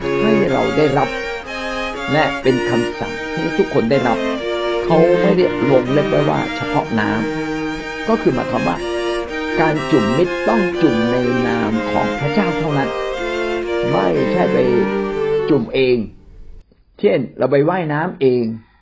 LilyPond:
<<
  \new Staff \with { instrumentName = "violin" } { \time 4/4 \tempo 4 = 123 cis''4 f''4 g''4 gis''4 | f''4 ais''4 g''2 | f''8 dis''8 d''4 c''4 ais'4 | dis''4 f''4 g''2~ |
g''4. gis''8 ais''4 g''4 | ais''4 gis''4 g''2 | f''2 dis''4 f''4 | d''4 c''4 ais'4 a'4 | }
  \new Staff \with { instrumentName = "violin" } { \time 4/4 gis'4 cis''2 dis''4 | cis''4 ais'2. | c''4 ais'4 a'4 f'4 | g'4 ais'2.~ |
ais'4 c''4 d''4 ais'4 | e''4 c''4 d''4 g'4 | c''4 ais'4 c''2 | ais'4 a'4. g'4 fis'8 | }
  \new Staff \with { instrumentName = "viola" } { \time 4/4 f'4 gis'4 ais'4 gis'4~ | gis'4 f'4 dis'2 | c'4 f'4. dis'8 d'4 | dis'4. d'8 dis'2~ |
dis'2 f'4 dis'8 f'8 | g'4 f'2 dis'4~ | dis'4 d'4 g'4 f'4~ | f'4 dis'8 d'2~ d'8 | }
  \new Staff \with { instrumentName = "cello" } { \time 4/4 cis4 cis'4 c'8 ais8 c'4 | cis'4 d'4 dis'2 | a4 ais4 f4 ais,4 | g8 dis8 ais4 dis2 |
dis'4 c'4 ais4 dis'8. d'16 | c'4 f'4 b4 c'8 ais8 | gis4 ais2 a4 | ais8 a8 g8 fis8 g4 d4 | }
>>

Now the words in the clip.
ให้เราได้รับและเป็นคำสั่งที่ให้ทุกคนได้รับเขาไม่ได้วงเล็บไว้ว่าเฉพาะน้ำก็คือหมายความว่าการจุ่มมิตรต้องจุ่มในนามของพระเจ้าเท่านั้นไม่ใช่ไปจุ่มเองเช่น เราไปไว่ายน้ำเอง